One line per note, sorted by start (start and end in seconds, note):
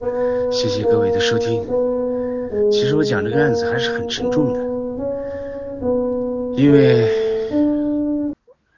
0.01 0.82 B3
0.82 1.66 A#3
1.67 2.50 B3
2.50 3.31 G#3
3.31 4.14 A#3
4.19 4.97 B3
4.97 5.80 C#4
5.81 6.64 B3
6.67 7.50 A3
7.50 8.33 D4